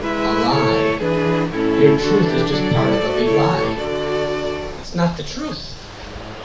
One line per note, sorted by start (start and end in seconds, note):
0.00 0.50 G#3
0.00 1.00 E4
0.00 0.51 B4
0.00 0.51 E5
0.51 1.00 A3
0.51 0.98 A4
0.51 1.00 C#5
0.98 1.50 E3
0.98 1.50 D4
0.98 1.48 G#4
0.98 1.50 B4
1.50 1.98 A2
1.50 2.00 C#4
1.50 2.01 E4
1.50 2.50 A4
1.98 2.23 D3
1.98 2.75 D4
1.98 2.26 F#4
2.23 2.48 E3
2.23 2.51 G4
2.50 2.76 F#3
2.50 4.76 A4
2.50 3.25 D5
2.75 3.02 G3
2.75 3.00 E4
3.02 3.52 A3
3.02 3.26 F#4
3.25 3.51 E4
3.25 3.75 C#5
3.52 3.77 A2
3.52 3.61 F#4
3.61 3.74 G4
3.77 4.77 D3
3.77 4.77 F#4
3.77 4.77 D5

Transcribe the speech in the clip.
a lie, your truth is just part of a big lie. It's not the truth.